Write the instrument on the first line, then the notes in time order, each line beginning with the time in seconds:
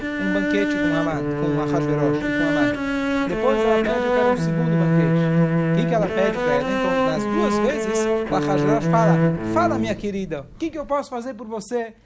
cello
0.00 D4
1.12 D3
2.21 D4
2.74 C#4
3.30 A3
3.86 B3
4.37 E3
6.08 A3
6.34 B3
6.61 C4
7.14 G#3
7.70 A3
8.29 D3
8.80 E3
9.36 A2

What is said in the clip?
um banquete com Haman, com Ahasverosh e com Haman. Depois ela pede, eu quero um segundo banquete. O que, que ela pede para ela? Então, nas duas vezes, o Ahasverosh fala, fala minha querida, o que, que eu posso fazer por você?